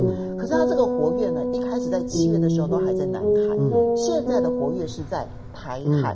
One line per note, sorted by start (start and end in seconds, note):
0.00 0.50 F#3
0.50 2.11 B3
2.13 2.67 E3
2.69 3.20 F#3
3.20 3.71 G#3
3.71 4.24 A#3
4.25 4.79 B3